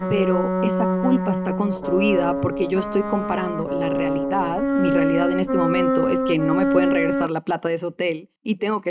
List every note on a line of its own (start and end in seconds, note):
0.00 1.79 F#3
1.81 2.72 C#3
2.73 3.64 G#3
3.64 4.52 C#3
4.52 5.43 C#4
5.45 6.36 C4
6.36 7.27 C#4